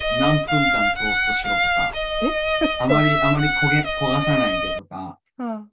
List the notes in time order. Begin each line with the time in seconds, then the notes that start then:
0.00 D#5
0.47 F5
0.95 F#5
1.43 F5
1.93 D#5
2.88 E5
3.39 F#5
3.84 D#5